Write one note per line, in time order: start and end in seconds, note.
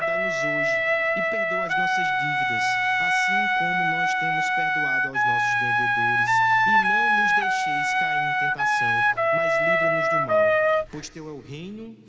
0.00 1.69 E5
1.69 5.11 F#5
5.13 6.27 G#5
6.27 6.84 A5
6.84 7.41 G#5
7.41 8.55 F#5
8.57 9.14 G#5
9.16 10.28 E5
10.28 10.85 D#5